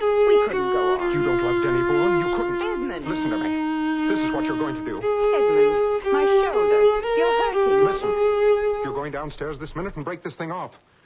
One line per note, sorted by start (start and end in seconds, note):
0.00 0.50 G#4
0.52 0.99 F#4
0.99 2.99 F4
3.02 5.00 D#4
5.00 6.00 G#4
6.04 6.52 G4
6.52 7.02 G#4
7.03 7.53 A#4
7.53 8.00 G4
8.00 9.00 G#4